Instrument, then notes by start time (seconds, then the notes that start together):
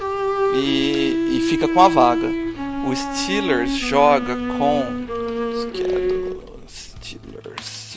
viola
0.00 G4
0.65 E4
2.56 C#4
3.80 B3
5.08 A#3
5.73 F#3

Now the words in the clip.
e, e fica com a vaga. O Steelers joga com. Schedule, Steelers.